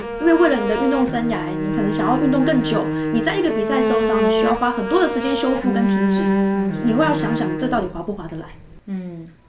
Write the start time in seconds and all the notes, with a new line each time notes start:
0.00 A#3
1.08 D#3
3.47 A3
4.54 A#3
5.62 G3
6.69 D#3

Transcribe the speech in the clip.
因为为了你的运动生涯，你可能想要运动更久，你在一个比赛受伤，你需要花很多的时间修复跟停止。嗯，你会要想想这到底划不划得来？嗯，